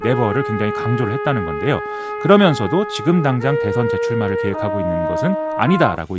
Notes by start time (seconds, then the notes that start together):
0.01 G#4
3.40 A#4
4.53 D#4
5.65 F4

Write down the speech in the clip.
never를 굉장히 강조를 했다는 건데요. 그러면서도 지금 당장 대선 재출마를 계획하고 있는 것은 아니다라고